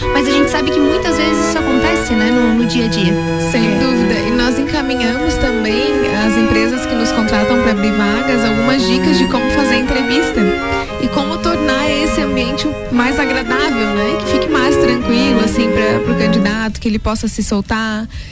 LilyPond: <<
  \new Staff \with { instrumentName = "violin" } { \time 4/4 \tempo 4 = 116 b'8 cis''8 dis''4 e''4 fis''4~ | fis''4 gis''2.~ | gis''4 fis''2 gis''4~ | gis''4 fis''2 f''4~ |
f''4 ais''4 gis''4 fis''4 | f''4 dis''2.~ | dis''4 fis''4 f''4 dis''4 | cis''4 dis''4 c''4 cis''4 | }
  \new Staff \with { instrumentName = "violin" } { \time 4/4 fis'4 b'2 cis''4 | b'1~ | b'2~ b'8 a'8 gis'4 | cis''4 dis''4 c''4 cis''4~ |
cis''2 c''4 ais'4 | gis'8 ais'8 c''2.~ | c''4 ais'4 gis'8 cis''4 c''8 | gis'4 ais'4 gis'2 | }
  \new Staff \with { instrumentName = "viola" } { \time 4/4 dis'8 e'8 fis'4 e'2 | dis'4 e'2.~ | e'2 dis'2 | e'4 dis'4 gis'2~ |
gis'4 fis'8 f'8 dis'4 cis'8 dis'8 | f'8 g'8 gis'2.~ | gis'4 cis'8 dis'8 f'16 fis'16 gis'4 fis'8 | f'4 dis'2 cis'4 | }
  \new Staff \with { instrumentName = "cello" } { \time 4/4 b4. a8 gis4 a4 | b4 e2~ e8 fis8 | gis8 a8 b2 c'4 | cis'4 c'4 gis4 cis'4 |
cis4 fis4 gis4 ais8 c'8 | cis'4 gis2.~ | gis4 ais8 c'8 cis'4 gis4 | cis4 g4 gis4 f4 | }
>>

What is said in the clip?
Mas a gente sabe que muitas vezes isso acontece, né, no, no dia a dia. Sem É. dúvida. E nós encaminhamos também as empresas que nos contratam para abrir vagas algumas dicas de como fazer a entrevista e como tornar esse ambiente mais agradável, né? Que fique mais tranquilo, assim, para o candidato, que ele possa se soltar.